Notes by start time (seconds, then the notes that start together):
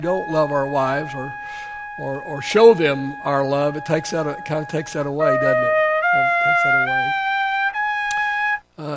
0.00 G#5
5.19 D#5
6.01 F5
6.86 G5
7.73 G#5